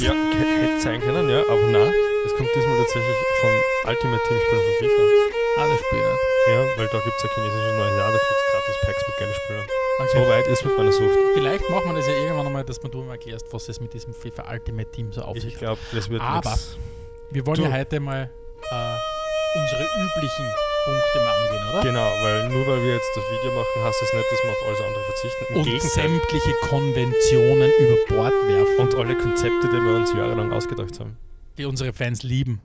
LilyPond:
\new Staff \with { instrumentName = "violin" } { \time 4/4 \tempo 4 = 62 dis'4 gis'4. ais'8 c''4 | ais'4 gis'8 ais'8 c''4 cis''4~ | cis''2 c''4 g'4 | c''4 ais'2.~ |
ais'2.~ ais'16 dis''8.~ | dis''4~ dis''16 d''4 dis''4 c''8.~ | c''2~ c''8 ais'4. | a'4 g'4 f'2 | }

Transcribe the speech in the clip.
Ja, hätte sein können, ja, aber nein. Es kommt diesmal tatsächlich vom Ultimate Team Spielen von FIFA. Ah, das spiele ich nicht. Ja, weil da gibt es ein chinesisches neues Jahr, da kriegst du gratis Packs mit geilen Spielern. Okay. So weit ist mit meiner Sucht. Vielleicht machen wir das ja irgendwann einmal, dass man du mal erklärst, was es mit diesem FIFA Ultimate Team so auf sich Ich hat. glaube, das wird Aber- nix. Wir wollen Du- ja heute mal äh, unsere üblichen Punkte mal angehen, oder? Genau, weil nur weil wir jetzt das Video machen, heißt es nicht, dass wir auf alles andere verzichten. Im Und Gegenteil. sämtliche Konventionen über Bord werfen, Und alle Konzepte, die wir uns jahrelang ausgedacht haben. Die unsere Fans lieben.